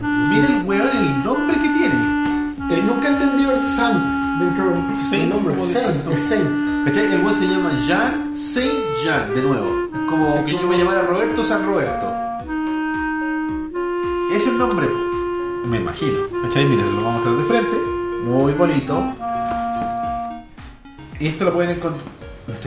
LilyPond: \new Staff \with { instrumentName = "clarinet" } { \time 4/4 \tempo 4 = 94 d'4 cis'4 d'2 | cis'1~ | cis'4. d'2~ d'8~ | d'4. a'4 g'8 f'8 dis'8~ |
dis'8 f'4 dis'4 ais4 dis'8~ | dis'4. f'2~ f'8~ | f'4 g'8 f'2~ f'8~ | f'4 d'8 c'8 ais2 | }